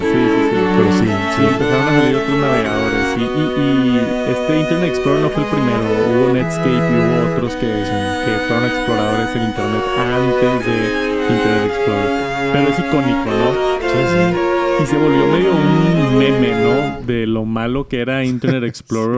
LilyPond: <<
  \new Staff \with { instrumentName = "violin" } { \time 4/4 \tempo 4 = 113 a'2 e''4 fis''4 | e''4 fis''4 dis''2~ | dis''1 | e''2 fis''2~ |
fis''2. dis''4 | gis''4 fis''4 f''2~ | f''4 dis''4 f''4 cis''4 | ais'4 dis''2 f''4 | }
  \new Staff \with { instrumentName = "violin" } { \time 4/4 e'4 fis'4 a'2~ | a'8 g'8 fis'2.~ | fis'4 b'2.~ | b'1~ |
b'2 cis''4 b'4 | gis'1~ | gis'8 ais'8 a'8 ais'8 c''4 ais'4 | f'4 ais'4 gis'2 | }
  \new Staff \with { instrumentName = "viola" } { \time 4/4 cis'4 d'4 cis'4 d'4 | cis'2 b2~ | b4 fis'4 gis'4 a'8 fis'8 | gis'2 dis'2~ |
dis'2 fis'2 | dis'2 cis'2~ | cis'4 fis'4 f'2 | cis'2 c'4 gis4 | }
  \new Staff \with { instrumentName = "cello" } { \time 4/4 a8 gis8 fis4 a4 d4 | a4 ais4 b2~ | b4. a8 gis4 b4 | e2 b2~ |
b2 ais4 b4 | c'2 cis'4 cis4 | cis'4 c'8 ais8 a8 f8 ais4~ | ais8 gis8 fis4 gis4 cis4 | }
>>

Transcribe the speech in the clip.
Sí, sí, sí. Pero sí, sí. Sí, empezaron a salir otros navegadores. Y, y, y este Internet Explorer no fue el primero. Hubo Netscape y hubo otros que, Sí. que fueron exploradores del Internet antes de Internet Explorer. Pero es icónico, ¿no? Sí, sí. Y se volvió medio un meme, ¿no? De lo malo que era Internet Explorer.